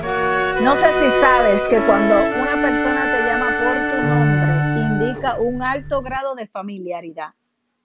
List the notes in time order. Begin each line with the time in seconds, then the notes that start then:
0.00 A#3 F#4 C#5 F#5
0.55 B3 B4
0.61 D#5
1.71 C#4 E4 A4 E5
2.29 D4 F#5
4.02 D3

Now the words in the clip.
No sé si sabes que cuando una persona te llama por tu nombre, indica un alto grado de familiaridad.